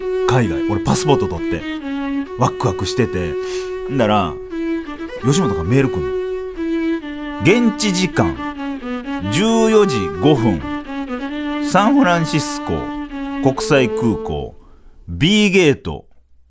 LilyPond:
\new Staff \with { instrumentName = "viola" } { \time 4/4 \tempo 4 = 133 fis'4 e'4 fis'4 e'8 dis'8 | cis'4 fis'2.~ | fis'2 e'8. d'16 e'16 b'16 g'8~ | g'8 fis'2 e'4 d'8~ |
d'2 e'8 d'8 cis'8 b8 | cis'8 d'8 fis'8 g'4 fis'8 e'8 d'8 | cis'8 b16 cis'16 d'4 cis'8 d'4.~ | d'4 cis'4 a2 | }